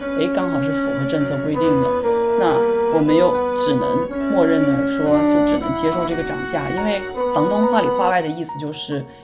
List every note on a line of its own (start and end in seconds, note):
0.00 1.52 C#4
1.53 2.02 B3
2.02 3.04 A#3
3.05 4.07 B3
4.09 5.09 C#4
5.09 5.60 D4
5.60 6.11 E4
6.11 7.12 F#4
7.14 8.12 B3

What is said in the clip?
诶，刚好是符合政策规定的。那我们又只能默认的说，就只能接受这个涨价，因为房东话里话外的意思就是，